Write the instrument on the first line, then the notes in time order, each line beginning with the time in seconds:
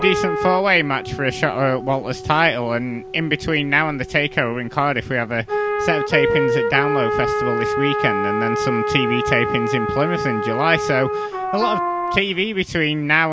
trombone
0.00 G#4
0.60 F#4
5.48 G#4
6.10 A#4
6.73 G#4
11.31 F#4
11.60 F4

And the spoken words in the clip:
decent four-way match for a shot at Walter's title. And in between now and the takeover in Cardiff, we have a set of tapings at Download Festival this weekend, and then some TV tapings in Plymouth in July. So a lot of TV between now